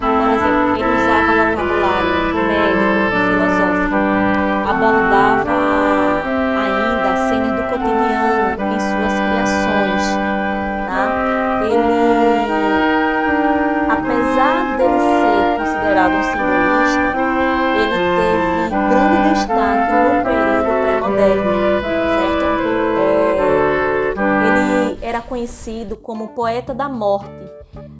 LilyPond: <<
  \new Staff \with { instrumentName = "flute" } { \time 4/4 \tempo 4 = 77 a'4 e''4 d''4 c''4 | d''4 b'4 a'8 g'8 d''4 | e''2 fis''4 g''4~ | g''2 dis''4 f''4 |
g''2 gis''4 f''4 | g''2. a''4 | g''4 f''4 e''4 d''4 | e''8 d''8 c''2 b'4 | }
  \new Staff \with { instrumentName = "oboe" } { \time 4/4 e'4 a'4 b'4 a'4~ | a'4 g'4 fis'4 g'4~ | g'2 a'4 b'4~ | b'2 g'4 ais'4~ |
ais'2 c''4 ais'4~ | ais'8 c''8 d''4 c''2 | b'4 a'4 g'8 a'8 b'4~ | b'2 a'4 g'4 | }
  \new Staff \with { instrumentName = "clarinet" } { \time 4/4 c'8 d'8 e'4 f'8 e'4. | d'2 c'4 d'4 | c'2. d'4~ | d'2 c'4 d'4 |
dis'2. f'4 | dis'4 d'4 e'4 f'8 e'8 | d'4 c'8 d'8 e'8 fis'8 g'8 f'8 | e'2 fis'4 d'4 | }
  \new Staff \with { instrumentName = "bassoon" } { \time 4/4 a8 b8 c'8 a8 gis4 a8 g8 | fis4 g4 a4 b4 | c'2 a4 g4~ | g2 c'4 ais4 |
dis'4 d'4 c'4 d'4 | dis'4 b4 c'4 f4 | g4 a8 b8 c'4 g4 | gis4 a4 d4 g4 | }
>>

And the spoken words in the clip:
por exemplo, ele usava vocabulário médico e filosófico, abordava ainda cenas do cotidiano em suas criações, tá? Ele, apesar dele ser considerado um simbolista, ele teve grande destaque no período pré-moderno, certo? É, ele era conhecido como poeta da morte,